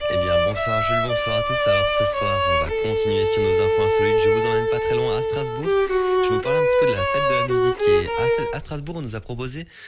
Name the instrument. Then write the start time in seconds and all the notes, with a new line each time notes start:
violin
0.00 D5
0.55 E5
1.08 D5
2.13 C#5
2.68 A4
5.64 G4
5.90 F#4
6.43 B4
6.96 C#5
7.49 F#4
7.78 G#4
8.05 A#4